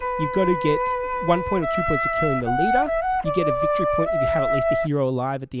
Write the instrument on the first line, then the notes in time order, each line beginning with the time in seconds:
flute
0.00 B4
1.61 E5
2.44 F#5
2.85 E5
3.01 F#5
3.24 D5
4.05 E5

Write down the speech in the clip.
you've got to get one point or two points for killing the leader. You get a victory point if you have at least a hero alive at the